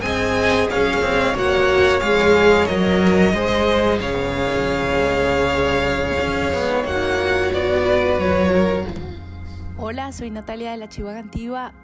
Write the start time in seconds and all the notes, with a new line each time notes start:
0.00 C4 G#4 D#5 G#5
0.69 C#4 C#5 F5
1.01 C4
1.34 A#3 F#4 F#5
1.99 G#3 G#4 F5
2.65 F#3 A#4 D#5
3.33 G#3 G#4 C5
4.00 C#3 C#5 F5
6.20 C#4
6.53 B3
6.84 A#3 F#4 F#5
7.53 B3 D5
7.83 B4
8.18 F#3 C#5
8.52 A#4